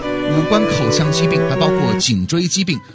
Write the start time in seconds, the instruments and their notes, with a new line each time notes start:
0.00 cello B2, viola D4, violin B4 D5
0.50 cello D3, viola E4
0.78 viola F#4
1.02 cello E3, viola G4, violin C#5
1.52 cello F#3, viola F#4, violin A#4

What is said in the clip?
五官口腔疾病，还包括颈椎疾病，